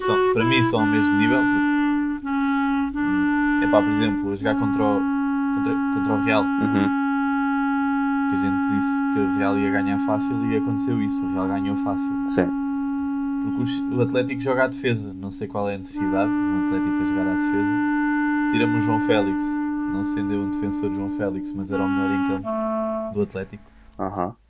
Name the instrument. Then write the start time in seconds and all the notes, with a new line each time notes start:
clarinet
0.00 F#4
0.37 E4
0.75 D4
2.21 C#4
2.92 D4
4.37 C#4
15.92 D4
21.68 C#4
22.42 A3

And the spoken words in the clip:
são, para mim são ao mesmo nível, porque é pá, por exemplo, a jogar contra o, contra, contra o Real, uhum, que a gente disse que o Real ia ganhar fácil e aconteceu isso. O Real ganhou fácil. sim. Porque os- o Atlético joga à defesa. Não sei qual é a necessidade de um Atlético a jogar à defesa. Tiramos o João Félix. Não sendo eu um defensor de João Félix, mas era o melhor em campo. do Atlético Aham.